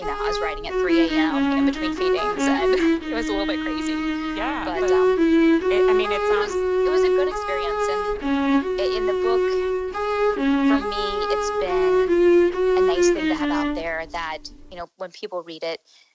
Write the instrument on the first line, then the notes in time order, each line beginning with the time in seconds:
viola
0.01 G#4
0.69 F#4
0.88 E4
1.09 D#4
1.29 C#4
1.75 D#4
1.96 F#4
2.17 G#4
2.37 C#4
2.58 F#4
2.78 E4
3.00 D#4
4.75 F#4
5.17 E4
5.61 F#4
6.04 G#4
6.49 F#4
7.31 G#4
8.21 C#4
8.62 F#4
9.93 G#4
10.37 C#4
10.80 G#4
11.68 F#4
12.07 F4
12.53 F#4
12.95 F4
13.16 D#4
13.38 D4